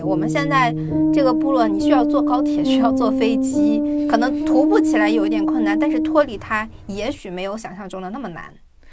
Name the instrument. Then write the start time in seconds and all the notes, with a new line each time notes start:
tuba
0.00 D#3
0.90 D#4
1.79 D4
2.63 C4
3.52 D4
4.40 D#4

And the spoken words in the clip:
我们现在这个部落，你需要坐高铁， 需要坐飞机，可能徒步起来有一点困难，但是脱离它，也许没有想象中的那么难。